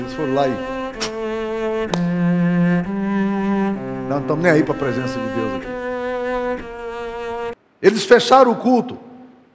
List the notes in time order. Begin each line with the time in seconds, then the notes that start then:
0.00 C4
0.94 A3
1.90 F3
2.84 G3
3.75 C3
4.67 C4
5.63 B3
6.60 A#3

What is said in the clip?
Eles foram lá e. Não, não estamos nem aí para a presença de Deus aqui. Eles fecharam o culto.